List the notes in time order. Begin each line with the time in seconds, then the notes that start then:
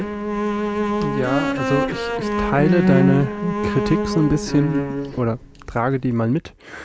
0.00 G#3
1.24 C#4
1.56 C4
1.91 A#3
2.21 G#3
2.57 F#3
3.20 G#3
4.46 C#3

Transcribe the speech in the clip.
Ja, also ich, ich teile deine Kritik so ein bisschen oder trage die mal mit,